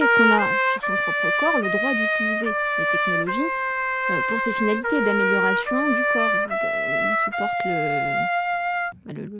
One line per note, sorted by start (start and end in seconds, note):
0.00 0.38 A#4
0.38 0.79 C5
0.81 1.62 D5
1.62 2.43 D#5
2.45 3.26 D5
3.27 4.83 C5
4.83 5.64 A#4
5.65 6.46 D5
6.49 7.30 E5
7.32 8.92 F5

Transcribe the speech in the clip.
est-ce qu'on a sur son propre corps le droit d'utiliser les technologies euh, pour ses finalités d'amélioration du corps? Où se porte le, bah,